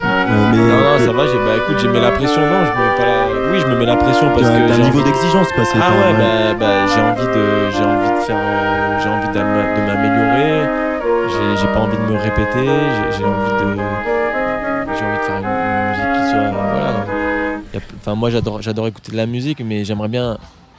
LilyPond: <<
  \new Staff \with { instrumentName = "flute" } { \time 4/4 \tempo 4 = 109 fis''4 e''4 d''4. e''8 | fis''4 g''4 dis''4 f''4 | g''8 gis''8 ais''4 a''2 | g''8 f''8 dis''4 f''4 g''4~ |
g''4 dis''4 f''4 dis''4 | cis''4 dis''8 cis''8 c''4 ais'4~ | ais'4 c''8 d''8 dis''4 ais'4 | fis''4 f''4 dis''8 cis''8 b'4 | }
  \new Staff \with { instrumentName = "oboe" } { \time 4/4 ais'8 b'8 cis''4 b'4. cis''8 | d''2 c''4 ais'4~ | ais'4 c''2. | d''4 c''4. ais'4.~ |
ais'4 gis'2. | ais'2 gis'4 g'4 | ais'4 gis'2 g'4 | gis'2 ais'4 gis'4 | }
  \new Staff \with { instrumentName = "clarinet" } { \time 4/4 cis'4. fis'4. g'4 | a'4 g'2 f'4 | dis'8 f'8 g'4 f'2 | d'4 g'4 f'4 dis'4~ |
dis'2 cis'4 dis'4 | f'4 dis'2.~ | dis'1~ | dis'4 cis'4 ais4 dis'4 | }
  \new Staff \with { instrumentName = "bassoon" } { \time 4/4 fis8 gis8 ais4 b4 g4 | d'4 b4 c'4 d'4 | dis'4 e'4 f'2 | b4 c'4 d'4 dis'4~ |
dis'4 c'4 cis'4 c'4 | ais8 gis8 g4 gis4 dis4 | g4 gis8 ais8 c'8 cis'8 dis'4 | c'4 cis'4 g4 gis4 | }
>>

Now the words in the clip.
Euh, mais Non, non, ça va, j'ai, bah écoute, j'ai mis la pression. Non, je me mets pas la. Oui, je me mets la pression parce que. d'un j'ai niveau de- d'exigence, quoi. c'est Ah pas- ouais, bah, bah, j'ai envie de, j'ai envie de faire, euh, j'ai envie de m'améliorer. J'ai, j'ai pas envie de me répéter. J'ai, envie de, j'ai envie de faire une, une musique qui soit, voilà. y a p- Enfin, moi, j'adore, j'adore écouter de la musique, mais j'aimerais bien